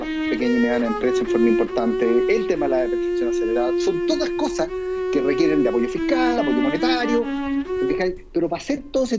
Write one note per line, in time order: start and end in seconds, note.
0.00 0.39 D#4
0.39 0.82 A#4
0.85 1.03 G#4
1.03 1.24 F#4
1.25 1.67 F4
1.68 2.53 F#4
2.55 4.68 F4
4.68 5.96 F#4
5.96 6.36 E4
6.36 6.78 D4
6.78 6.99 E4
7.01 7.22 D4
7.22 7.64 C#4
7.65 8.07 F#4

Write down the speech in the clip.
a las pequeñas y medianas empresas en forma importante, el tema de la depreciación acelerada, son todas cosas que requieren de apoyo fiscal, apoyo monetario, pero para hacer todo ese